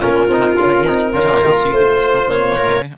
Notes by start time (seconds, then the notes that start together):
0.00 A#3 C#4 F4 A#4
0.27 C4 D#4
0.56 C#4 F4
0.87 C4 D#4
1.13 C#4 F4 A#4
1.44 A#3
1.71 A3 C5
2.27 A#3 C#5
2.56 A#4